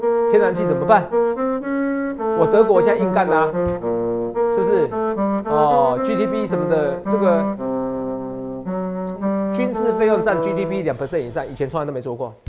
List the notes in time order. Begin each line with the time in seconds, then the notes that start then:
0.00 A#3
0.53 F3
1.10 A#3
1.35 C4
1.60 C#4
2.18 A3
2.72 A#3
2.98 F#3
3.25 D#3
3.52 F3
3.80 A#2
4.33 A#3
4.90 A3
5.15 G3
5.44 A3
5.68 B3
5.95 C4
6.48 F3
7.04 G3
7.56 C3
8.64 F#3
9.20 G3
9.72 A3
10.29 E3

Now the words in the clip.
天然气怎么办？我德国现在硬干呐，是不是？哦，GDP 什么的这个。军事费用占 GDP 两 percent 以上，以前从来都没做过，